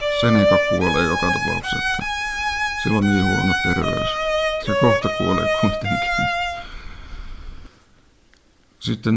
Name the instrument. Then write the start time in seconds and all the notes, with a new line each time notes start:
violin
0.00 D5
0.80 G#5
1.63 F#5
2.00 G#5
3.01 F#5
3.81 D#5
4.66 C#5
5.01 D#5
5.84 F5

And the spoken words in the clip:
Seneca kuolee joka tapauksessa, että sillä on niin huono terveys. Se kohta kuolee kuitenkin. Sitten